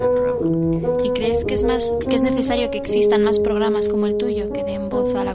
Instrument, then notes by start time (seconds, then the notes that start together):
tuba
0.00 B3
0.40 E3
0.83 B3
1.22 A#3
1.44 G#3
1.62 A#3
2.05 C4
2.45 C#4
2.87 G#3
4.50 C#4
4.91 B3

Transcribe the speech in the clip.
del programa. ¿Y crees que es más que es necesario que existan más programas como el tuyo que den voz a la